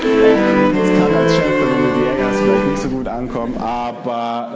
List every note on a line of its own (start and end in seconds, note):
0.00 0.34 A3
0.00 0.37 C4
0.00 0.71 E4
0.00 0.38 A4
0.34 0.70 G3
0.34 0.74 B3
0.34 0.72 B4
0.71 1.07 F#3
0.71 1.43 A3
0.71 1.08 D4
0.71 2.15 C5
1.08 1.43 E3
1.08 1.43 E4
1.43 2.14 D3
1.43 2.86 D4
1.43 2.15 F#4
2.15 2.89 G3
2.15 2.87 G4
2.15 2.88 B4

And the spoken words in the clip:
Ähm, kann als Chef, wenn du eine VA hast, vielleicht nicht so gut ankommen, aber